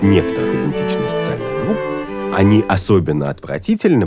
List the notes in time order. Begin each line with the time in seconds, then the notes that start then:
0.00 A3 C4 E4 A4
0.35 G3 B3
0.68 F#3 A3 A4 D5
1.05 E3
1.37 D3 D4 G4 C5
1.73 F#4
2.05 G3 G4 B4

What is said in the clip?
некоторых идентичных социальных групп они особенно отвратительны,